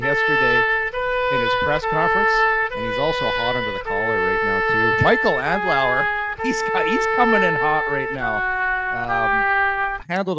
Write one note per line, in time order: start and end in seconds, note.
0.01 0.92 A4
0.93 1.81 B4
1.81 2.70 A4
2.70 3.84 B4
3.85 5.44 A4
5.45 6.36 G#4
6.38 8.18 A4
8.18 9.07 F#4
9.07 9.98 G4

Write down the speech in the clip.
yesterday in his press conference, and he's also hot under the collar right now too. Michael Andlauer, he's got he's coming in hot right now. Um, handled